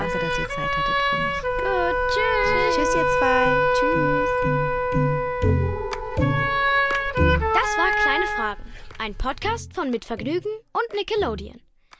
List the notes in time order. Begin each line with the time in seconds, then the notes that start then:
0.00 B4
0.48 C#5
1.43 B4
6.19 C#5
7.14 B4
7.40 A4
7.61 G#4